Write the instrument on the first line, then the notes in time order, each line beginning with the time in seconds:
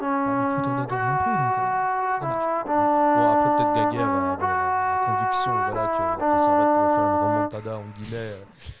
trombone
0.00 C#4
0.89 F#4
2.21 E4
2.66 D4
3.94 C#4
4.40 F#4
5.74 E4
6.19 D4